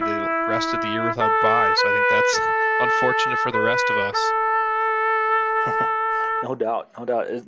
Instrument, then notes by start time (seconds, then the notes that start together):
trumpet
0.00 E4
1.19 A4
1.77 B4
2.33 A4
3.52 B4
4.12 A4